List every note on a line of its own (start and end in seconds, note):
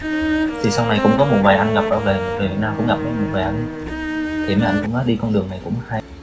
0.01 0.48 D#4
0.48 0.96 A#3
0.96 1.20 C4
1.20 1.44 A#3
1.47 1.93 A3
1.93 2.41 A#3
2.41 3.86 D#3
3.88 4.59 D#4
4.59 4.83 D4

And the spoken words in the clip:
thì sau này cũng có một vài anh gặp ở về về Việt Nam cũng gặp mấy một vài anh thì mấy anh cũng nói đi con đường này cũng hay